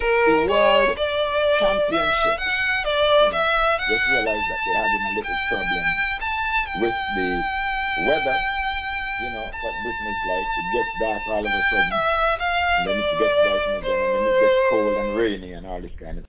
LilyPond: \new Staff \with { instrumentName = "violin" } { \time 4/4 \tempo 4 = 126 ais'4 cis''4 d''2 | e''4 fis''4 d''4 e''4 | fis''4 a''2 g''4~ | g''4 a''4 g''2~ |
g''1 | a''1 | g''4 e''4 f''4 d''4~ | d''4 c''2. | }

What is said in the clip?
The World Championships, you know, just realized that they're having a little problem with the weather. You know, what Britain is like. It gets dark all of a sudden, and then it gets brightened again, and then it gets cold and rainy and all this kind of